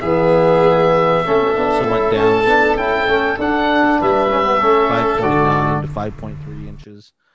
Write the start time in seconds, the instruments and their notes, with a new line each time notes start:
0.00 tuba E3, trombone B3, violin G#4, oboe E5
1.25 tuba A3, trombone C#4, violin A4
1.54 tuba B3, trombone D4
1.85 tuba C#4, trombone E4
2.13 tuba A3, trombone C#4, oboe A5
2.46 tuba B3, trombone D4
2.76 tuba C#4, trombone E4, oboe G5
3.07 tuba A3, trombone C#4
3.38 tuba D4, trombone D4, oboe F#5
3.99 tuba G3, violin B4, oboe E5
4.29 trombone C#4
4.42 trombone B3
4.59 tuba A3, trombone C#4, violin A4
5.21 tuba D3, trombone F#4, oboe D5